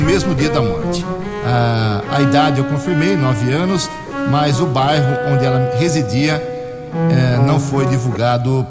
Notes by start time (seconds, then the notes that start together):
0.00 C#4
0.18 C4
0.41 A#3
0.81 F3
1.02 F#3
1.22 G#3
2.05 C#4
2.84 D4
3.65 D#4
4.11 C#4
4.50 F#3
4.89 B3
6.92 E3
7.34 C#3
7.74 F#3